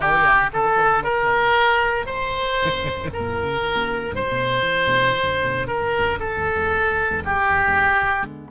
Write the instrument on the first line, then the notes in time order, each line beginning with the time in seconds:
oboe
0.00 G4
0.53 A4
1.03 A#4
2.05 C5
3.13 A#4
4.15 C5
5.67 A#4
6.19 A4
7.24 G4